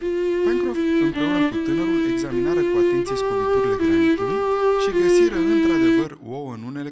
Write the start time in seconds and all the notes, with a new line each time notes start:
0.01 F4
0.74 E4
1.14 D4
1.52 E4
2.31 F4
3.06 G4
3.79 E4
4.17 G4
4.92 F4
5.34 E4